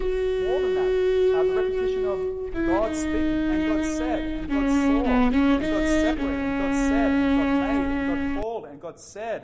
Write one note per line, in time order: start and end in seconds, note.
0.00 2.52 F#4
2.53 2.81 E4
2.82 4.49 D#4
4.49 5.05 C#4
5.05 5.32 B3
5.32 5.60 C#4
5.60 6.16 D#4
6.17 8.41 C#4